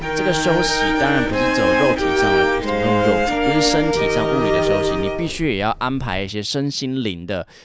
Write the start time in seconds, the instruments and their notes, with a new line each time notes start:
0.00 cello D#3, viola D#4, violin A#4 G5
0.66 cello D#4
0.96 cello D4
1.30 cello C4, violin C5 G#5
1.96 cello A#3, violin G4 G5
2.62 cello G#3, violin C5 F5
3.27 cello A#3, viola D4, violin A#4
3.94 cello D#3, viola G4, violin D#5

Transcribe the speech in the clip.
这个休息当然不是只有肉体上的，怎么用肉体？就是身体上物理的休息，你必须也要安排一些身心灵的